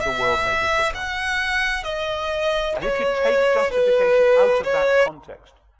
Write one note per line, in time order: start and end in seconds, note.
0.00 0.92 E5
0.94 1.83 F#5
1.83 2.75 D#5
2.81 3.70 C#5
3.70 4.63 B4
4.63 5.08 C#5